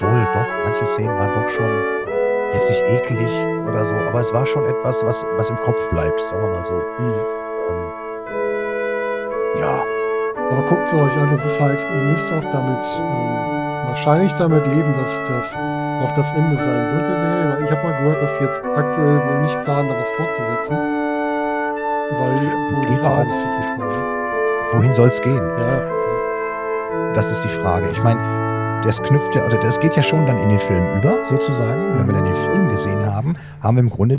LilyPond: <<
  \new Staff \with { instrumentName = "trumpet" } { \time 4/4 \tempo 4 = 58 cis''4 d''4 e''4. d''8 | cis''1 | b'4 cis''4 d''4 e''4 | fis''2 e''4 fis''4~ |
fis''4 e''4 d''4 e''4 | fis''4 a''2 d''4 | e''8 d''8 c''4 b'4 a'4 | d''4 e''2 d''4 | }
  \new Staff \with { instrumentName = "horn" } { \time 4/4 a'8 gis'8 fis'4 b'4 a'8 gis'8 | a'1 | b'4. a'8 gis'8 fis'8 a'4~ | a'1 |
d''4 cis''4 b'4 a'4~ | a'2. gis'8 a'8 | b'4. a'4 gis'8 e'4 | a'4 b'4 a'8 g'8 fis'4 | }
  \new Staff \with { instrumentName = "trombone" } { \time 4/4 fis'8 e'8 d'8 cis'8 b4 e'4~ | e'1~ | e'2 d'4 cis'4 | d'2 cis'4 d'4 |
a'4. g'8 fis'4 e'4 | d'2~ d'8 e'8 f'4 | e'2. cis'4 | d'2 cis'4 a4 | }
  \new Staff \with { instrumentName = "tuba" } { \time 4/4 fis4 b8 a8 gis8 fis8 e4 | a1 | gis4 a4 b4 a8 g8 | fis8 e8 d4 a4 d4 |
d'4 a4 b4 cis'4 | d'2~ d'8 c'8 b8 a8 | gis8 e8 a4 e4 a,4 | fis4 g4 a4 d4 | }
>>